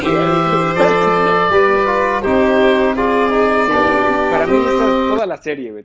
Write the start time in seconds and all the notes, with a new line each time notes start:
0.00 E3 G4 C5 E5
0.74 F3 A4 D5
1.49 G3 G4 B4
1.86 F4
2.21 C4 D#4 G4 C5
2.95 F4 G#4 D5
3.30 D#4
3.71 B3 D4 G4
4.45 C4 D#5